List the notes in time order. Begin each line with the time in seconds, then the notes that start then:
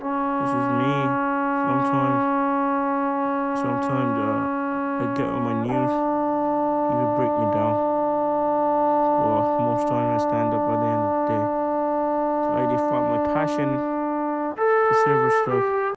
0.00 C#4
5.70 D4
14.56 A4
15.48 G4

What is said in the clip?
this is me. Sometimes sometimes uh, I get on my news, people break me down. But most times I stand up at the end of the day So I identify my passion for several stuff